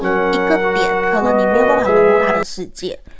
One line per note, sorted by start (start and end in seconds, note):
0.00 1.21 F#3
0.00 0.61 C#4
0.00 1.22 A#4
0.00 1.24 F#5
0.63 1.84 F#4
1.21 1.51 B3
1.21 2.43 B4
1.21 1.84 D#5
1.52 1.82 A#3
1.84 2.43 G#3
1.84 2.43 G#4
1.84 2.43 E5